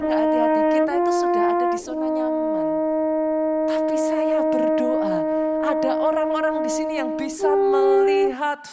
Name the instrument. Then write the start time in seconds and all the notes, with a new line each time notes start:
horn
0.00 D#4
0.89 F4
1.86 D#4
7.39 G4